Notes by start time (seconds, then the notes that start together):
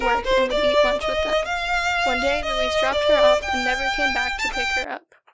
0.00 A#4
0.24 C5
0.50 D5
1.00 D#5
1.45 F5
2.42 D#5
2.92 D5
3.41 G5
4.38 A5
4.52 G5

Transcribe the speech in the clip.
work and would eat lunch with them. One day, Louise dropped her off and never came back to pick her up.